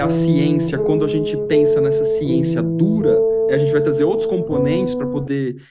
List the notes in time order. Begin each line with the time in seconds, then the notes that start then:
0.00 E3
0.75 G#3
1.49 A3
2.26 E3
3.00 A3
4.50 B3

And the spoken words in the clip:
a ciência, quando a gente pensa nessa ciência dura, a gente vai trazer outros componentes para poder